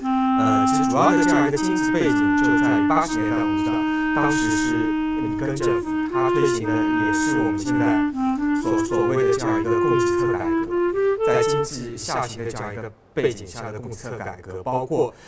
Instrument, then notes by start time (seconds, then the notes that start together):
clarinet
0.00 C4
1.00 D4
1.52 D#4
2.01 D4
3.05 D#4
5.58 F4
5.82 D#4
6.09 F4
6.60 D#4
7.62 D4
8.12 C4
8.37 D4
8.61 E4
8.87 F4
9.13 G4
9.40 E4
9.64 F4
10.39 E4
10.67 F4
10.93 G4
11.17 A4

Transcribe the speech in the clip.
呃，其实主要的这样一个经济背景就在于八十年代，我们知道当时是里根政府，它推行的也是我们现在所所谓的这样一个供给侧改革，在经济下行的这样一个背景下的供给侧改革，包括